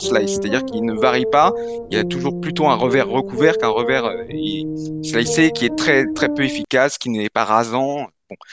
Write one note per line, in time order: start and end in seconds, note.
0.02 0.47 G3
0.47 0.71 C4
0.71 0.95 A#3
0.95 1.42 A3
1.42 1.89 A#3
1.91 2.85 F3
2.85 3.32 G3
3.34 3.80 A3
3.80 4.27 A#3
4.29 5.24 D#3
5.25 5.67 A#3
5.67 6.15 D#4
6.18 6.65 D4